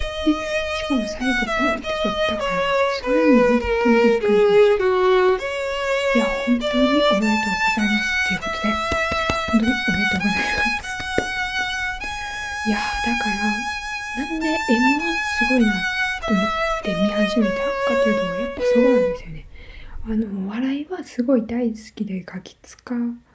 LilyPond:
\new Staff \with { instrumentName = "violin" } { \time 4/4 \tempo 4 = 100 dis''2 fis''8 e''8 dis''4 | cis''4 b'4 ais'4 gis'4 | fis'4 cis''2 d''4 | a''4 fis''4 e''2 |
fis''4 gis''4 fis''2 | gis''1 | a''4 gis''4 fis''4 e''4 | dis''4 cis''2 b'4 | }